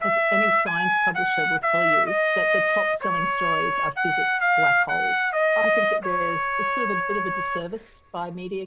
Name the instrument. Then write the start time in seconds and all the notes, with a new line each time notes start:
trumpet
0.00 E5
0.66 G#5
1.14 F#5
1.62 E5
2.06 D#5
3.01 C#5
3.96 F#5
4.40 F5
4.88 F#5
5.32 D#5
6.02 C#5